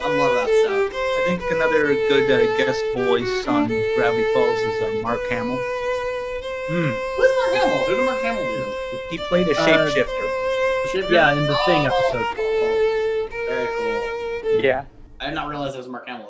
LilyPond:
\new Staff \with { instrumentName = "violin" } { \time 4/4 \tempo 4 = 131 b'4 a'8 g'8 c''4 b'4 | a'2~ a'8 g'8 fis'8 d'8 | a'2. b'4~ | b'2 c''2~ |
c''1 | d''2 c''2 | d''2 c''8 ais'8 a'4~ | a'4 ais'2~ ais'8 a'8 | }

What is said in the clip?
I love that stuff. I think another good uh, guest voice on Gravity Falls is uh, Mark Hamill. Mm. Who's Mark Hamill? Who did Mark Hamill do? He played a Uh, shapeshifter. The Yeah, in the Thing episode. Very cool. Yeah. I did not realize it was Mark Hamill.